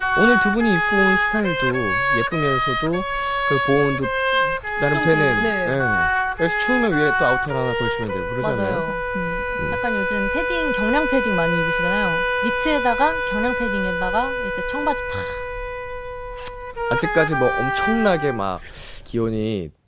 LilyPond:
\new Staff \with { instrumentName = "oboe" } { \time 4/4 \tempo 4 = 104 fis'4 gis'4. c''8 cis''4 | dis''4 cis''2 c''4 | gis'2 fis'4 gis'4 | fis'4 ais'4 b'2~ |
b'1~ | b'1~ | b'1~ | b'4 ais'8 gis'8 g'2 | }